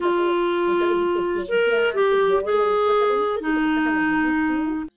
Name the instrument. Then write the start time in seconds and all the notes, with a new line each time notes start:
clarinet
0.00 F4
1.47 A#4
1.94 G4
2.43 G#4
3.40 D#4